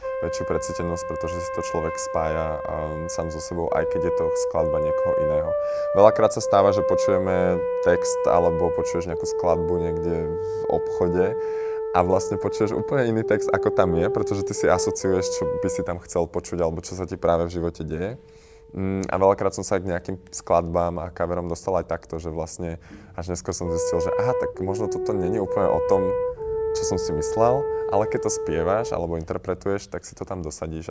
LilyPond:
\new Staff \with { instrumentName = "horn" } { \time 4/4 \tempo 4 = 66 c''1 | b'4 c''4 d''4 c''4 | b'2 a'2~ | a'2~ a'8 g'4. |
a'8 b'4 a'2~ a'8~ | a'1~ | a'2 b'4 fis'4 | b'4 a'2. | }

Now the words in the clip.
väčšiu precítenosť, pretože si to človek spája um, sám so sebou, aj keď je to skladba niekoho iného. Veľakrát sa stáva, že počujeme text alebo počuješ nejakú skladbu niekde v obchode a vlastne počuješ úplne iný text, ako tam je, pretože ty si asociuješ, čo by si tam chcel počuť alebo čo sa ti práve v živote deje. Mm, a veľakrát som sa k nejakým skladbám a kaverom dostal aj takto, že vlastne až neskôr som zistil, že aha, tak možno toto není úplne o tom, čo som si myslel, ale keď to spievaš alebo interpretuješ, tak si to tam dosadíš